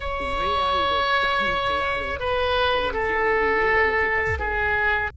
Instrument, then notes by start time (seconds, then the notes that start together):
oboe
0.00 C#5
2.20 B4
2.93 A4
4.38 G#4